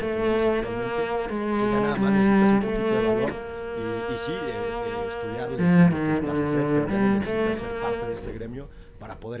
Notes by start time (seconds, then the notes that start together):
0.00 A3
0.63 A#3
1.29 G#3
1.96 G3
2.61 A3
3.29 A#3
5.58 F3
5.91 D#3
6.22 D3
6.88 G3
7.25 A3
7.56 A#3